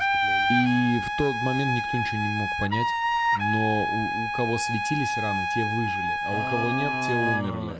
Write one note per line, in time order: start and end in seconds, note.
0.00 0.65 G5
0.65 2.68 G#5
2.71 3.38 A#5
3.39 7.43 G#5